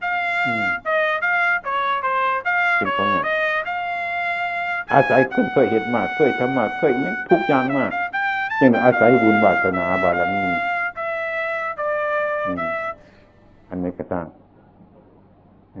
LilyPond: \new Staff \with { instrumentName = "trumpet" } { \time 4/4 \tempo 4 = 148 f''2 dis''4 f''4 | cis''4 c''4 f''4 cis''4 | dis''4 f''2. | gis''4 fis''2.~ |
fis''2 g''4 e''8 f''8 | g''4 a''8 g''8 f''2 | e''4 f''2 e''4~ | e''4 d''2 e''4 | }